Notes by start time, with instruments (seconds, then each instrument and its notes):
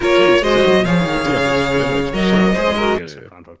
0.00 cello A#3, viola F4, violin A#4 C#5
0.42 cello G#3, viola F#4, violin C5 D#5
0.65 cello F#3
0.84 cello F3, viola G#4, violin C#5 F5
1.04 cello D#3
1.29 cello C#3
2.13 cello F#3, viola A#4, violin D#5
2.53 cello G#3, viola G#4, violin C5
2.76 viola F#4, violin A#4